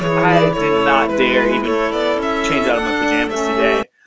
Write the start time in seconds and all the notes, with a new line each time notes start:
0.00 E3 E4 G#4 C#5
0.28 D5
0.53 A3 A4 C#5
1.07 G#3 B4
1.63 A3 A4 C#5
1.92 B3 D5
2.16 C#4 E5
2.73 D4 F#5
3.30 A3 C#4 E5
3.55 G4